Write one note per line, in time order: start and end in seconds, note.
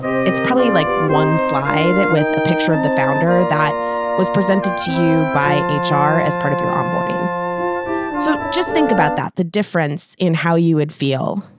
0.00 0.83 C4
0.00 0.56 G4
0.00 0.27 C5
0.00 0.55 D#5
0.29 0.55 A#4
0.55 1.10 F4
0.55 0.82 G#4
0.55 1.09 D5
0.83 1.09 B3
0.83 1.35 G4
1.09 1.63 C4
1.09 1.65 D#4
1.09 1.63 C5
1.35 1.62 C5
1.62 2.19 D4
1.62 2.18 F4
1.62 2.71 A#4
1.62 2.16 F5
2.16 3.26 D#4
2.16 2.73 D#4
2.16 2.70 G5
2.71 3.25 C4
2.71 3.26 C5
2.71 3.25 A5
3.25 4.86 A#3
3.25 4.88 F4
3.25 4.86 D5
3.25 4.61 A#5
4.61 5.40 G5
4.86 5.40 C4
4.86 5.41 E4
4.86 8.10 C5
5.40 7.58 F3
5.40 7.85 F4
5.40 9.19 A5
7.58 7.85 F4
7.85 8.10 E4
7.85 8.12 G4
8.10 8.37 D4
8.10 8.39 F4
8.10 8.42 D5
8.39 8.68 C#4
8.39 8.66 E4
8.39 8.67 E5
8.67 8.95 A3
8.67 9.20 D4
8.67 9.20 F5
8.95 9.20 B3